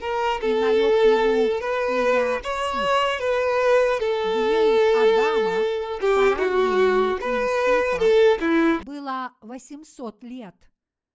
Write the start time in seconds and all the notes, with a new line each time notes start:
0.00 A#4
0.40 A4
1.60 B4
2.43 C#5
3.19 B4
3.99 A4
6.01 G4
6.38 F#4
7.21 B4
7.98 A4
8.40 E4